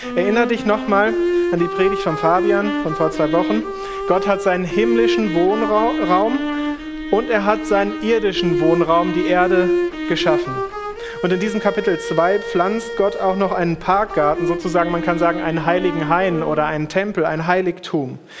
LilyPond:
\new Staff \with { instrumentName = "viola" } { \time 4/4 \tempo 4 = 115 b4 c'4 f'4 g'4 | gis'8 f'8 d'8 g'8 dis'4 g'4~ | g'4 f'4 dis'8 d'8 dis'4 | d'4 dis'2. |
f'4 dis'4 f'4 dis'8 f'8 | g'8 gis'8 ais'2.~ | ais'2~ ais'8 gis'8 g'8 f'8 | dis'2 d'4 ais4 | }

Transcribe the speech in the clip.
Erinner dich nochmal an die Predigt von Fabian von vor zwei Wochen. Gott hat seinen himmlischen Wohnraum und er hat seinen irdischen Wohnraum, die Erde, geschaffen. Und in diesem Kapitel 2 pflanzt Gott auch noch einen Parkgarten, sozusagen, man kann sagen, einen heiligen Hain oder einen Tempel, ein Heiligtum.